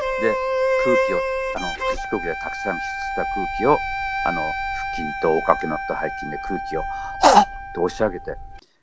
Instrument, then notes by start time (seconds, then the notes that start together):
violin
0.00 C5
1.57 G5
1.79 C5
1.96 G5